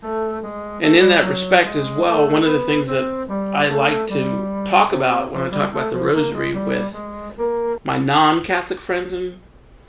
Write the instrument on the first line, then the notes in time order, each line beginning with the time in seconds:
bassoon
0.02 A3
0.42 G#3
0.82 A3
0.99 G3
1.22 F#3
1.64 G#3
2.06 A3
2.43 B3
2.86 C4
3.27 G3
3.68 A3
4.09 G3
4.88 C3
5.33 F3
5.50 G3
5.72 A3
5.92 F3
6.14 A#3
6.33 G#3
6.53 G3
6.91 G#3
7.37 A#3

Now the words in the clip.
And in that respect as well, one of the things that I like to talk about when I talk about the rosary with my non-Catholic friends and